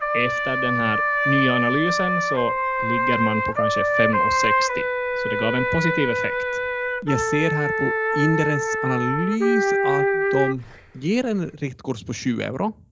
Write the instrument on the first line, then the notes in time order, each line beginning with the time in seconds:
trumpet
0.00 D5
2.36 C5
3.55 D5
4.13 C5
4.68 B4
7.06 A4
9.40 G4